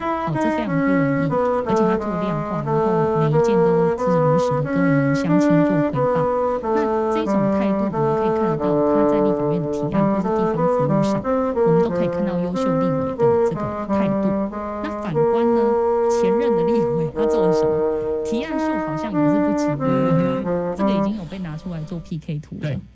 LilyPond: \new Staff \with { instrumentName = "bassoon" } { \time 4/4 \tempo 4 = 91 e'8 dis'8 cis'4 b8 a8 gis4 | a4 ais4 b4 cis'4 | d'4 b4 a4 g4 | a4 d2 g8 a8 |
b8 g8 c'8 ais8 f4 c'4 | ais8 gis8 g4 gis4 ais4~ | ais2 dis2 | dis'4 d'4 c'4 f8 g8 | }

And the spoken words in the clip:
好，这非常不容易，而且他做量化，然后每一件都是如实的跟我们乡亲做回报。那这一种态度，我们可以看得到他在立法院提案或是地方服务上，我们都可以看到优秀立委的这个态度。那反观呢，前任的立委他做了什么？提案数好像也是不及博伟啊。嗯 这个已经有被拿出来做 PK 图了。